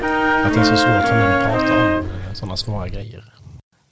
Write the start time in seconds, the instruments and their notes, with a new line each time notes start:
0.00 cello D#4, double bass D#4, oboe A#4, clarinet G5
0.49 double bass A3, oboe C5
0.55 clarinet F5
1.00 double bass A#3, cello C#4, oboe C#5
1.47 double bass C4, cello D#4, clarinet D#5
1.53 oboe C5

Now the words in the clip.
Att det är så svårt för män att prata om eh, sådana svåra grejer.